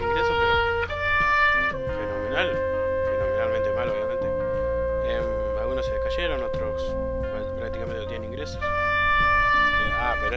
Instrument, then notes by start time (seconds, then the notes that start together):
oboe
0.00 A#4
0.88 D5
1.73 C5
8.61 D5